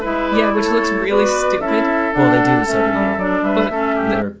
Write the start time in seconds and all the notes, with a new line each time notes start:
0.00 G#3 E4 B4 E5
0.30 D5
0.54 A3 A4 C#5
1.08 B3 F#4 B4 D5
1.59 C#4 E4 A4 E5
2.12 D4 F#5
2.65 A3 C#4 E5
2.93 G3
3.17 F#3 D4 D5
3.41 G3 B4 E5
3.70 A3 C#4 A4
3.95 G4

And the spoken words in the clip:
Yeah, which looks really stupid, Well, they do this every year. but the, Their